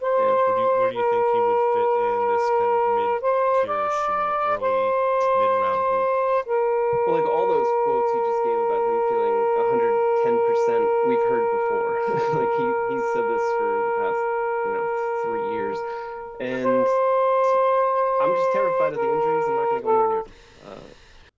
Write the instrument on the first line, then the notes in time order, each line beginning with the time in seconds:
saxophone
0.00 C5
0.92 A#4
3.21 C5
3.66 D5
4.59 C5
6.45 A#4
16.62 C5
18.94 A#4
19.81 A4